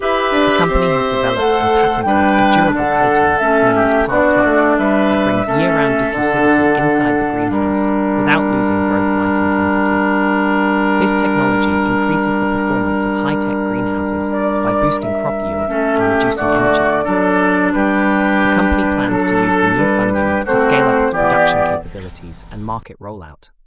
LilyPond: <<
  \new Staff \with { instrumentName = "flute" } { \time 4/4 \tempo 4 = 88 e''2 fis''4 g''4 | fis''4 e''4 d''4 e''4~ | e''4 fis''2 g''4~ | g''1~ |
g''1~ | g''4 d''4 e''2 | d''2 b'2 | a'4 b'4 c''4 d''4 | }
  \new Staff \with { instrumentName = "oboe" } { \time 4/4 b'4 c''2 b'4 | a'4. g'8 fis'4 b'4 | a'2. ais'4~ | ais'1~ |
ais'1~ | ais'2. a'8 g'8 | fis'4 a'4 g'2 | a'4. g'8 fis'4 g'4 | }
  \new Staff \with { instrumentName = "clarinet" } { \time 4/4 g'2 a'4 d'4~ | d'4 cis'4 d'2 | cis'4 d'2.~ | d'1~ |
d'1~ | d'2. cis'4 | a4 d'2.~ | d'2 c'4 b4 | }
  \new Staff \with { instrumentName = "bassoon" } { \time 4/4 e'8 d'8 c'4 a4 g4 | d4 a4 b8 a8 g4 | a4 d2 g4~ | g1~ |
g1~ | g2. a4 | d4 fis4 g2 | fis4 g4 a4 e4 | }
>>